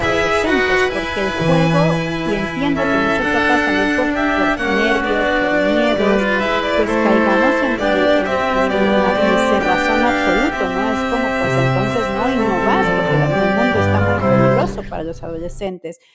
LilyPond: <<
  \new Staff \with { instrumentName = "violin" } { \time 4/4 \tempo 4 = 131 e''4 fis''4 gis''2~ | gis''2 e''4 fis''4~ | fis''4 e''4 fis''4 d''4~ | d''2 e''8 d''8 c''4~ |
c''4 d''4 e''4 d''4~ | d''4 g''4 f''4 e''4~ | e''1 | d''2. c''4 | }
  \new Staff \with { instrumentName = "oboe" } { \time 4/4 b'1~ | b'2 a'2~ | a'4 g'4 fis'2~ | fis'4 b'2 a'4~ |
a'4 g'2.~ | g'1~ | g'2. a'4~ | a'4 g'4. f'8 e'4 | }
  \new Staff \with { instrumentName = "cello" } { \time 4/4 gis'4 fis'4 e'2~ | e'2. d'4~ | d'2 cis'4 d'4~ | d'4 g'8 f'8 e'2~ |
e'4 d'4 c'4 b4 | c'4 d'2 c'4~ | c'1~ | c'2 b4 g4 | }
  \new Staff \with { instrumentName = "double bass" } { \time 4/4 e'4 dis'4 e'4 e4~ | e4 e'4 cis'4 d'4~ | d'2 ais4 b4~ | b4 g4 gis4 a4~ |
a4 b4 c'4 g4 | a4 b2 c'4~ | c'4 c4 c'8 b8 a8 g8 | f8 d8 g4 g,4 c4 | }
>>